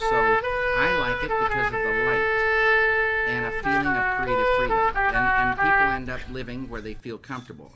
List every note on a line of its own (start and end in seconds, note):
0.00 0.42 A4
0.42 1.28 B4
1.29 1.49 A4
1.49 1.71 G#4
1.71 3.63 A4
3.63 3.84 G4
3.84 4.26 F#4
4.26 4.69 B4
4.69 4.90 A4
4.94 5.12 G4
5.12 5.55 F#4
5.57 5.99 G4